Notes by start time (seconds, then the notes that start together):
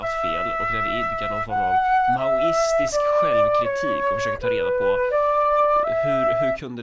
0.01 E5
1.48 F#5
2.18 E5
2.91 D5
3.64 C#5
4.41 B4
5.11 D5
5.83 E5